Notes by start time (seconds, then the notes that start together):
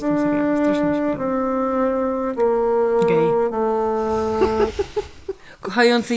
0.00 D4
1.17 C4
2.35 A#3
3.50 A3